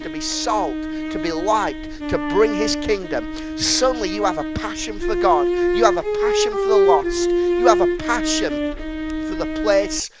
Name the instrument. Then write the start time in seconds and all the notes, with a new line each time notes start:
viola
0.00 D#4
1.99 D4
3.03 D#4
5.00 F4
6.01 G#4
6.52 G4
7.02 F4
7.99 D#4
8.48 D4
8.79 D#4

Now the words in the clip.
to be salt, to be light, to bring his kingdom. Suddenly you have a passion for God. You have a passion for the lost. You have a passion for the place